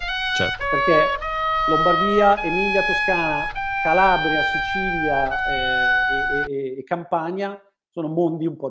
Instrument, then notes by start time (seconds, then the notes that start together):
oboe
0.00 F#5
0.59 C#5
1.21 D#5
2.36 G#5
3.55 G5
5.30 F#5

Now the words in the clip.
Certo. Perché Lombardia, Emilia, Toscana, Calabria, Sicilia eh, e, e, e, Campania sono mondi un po'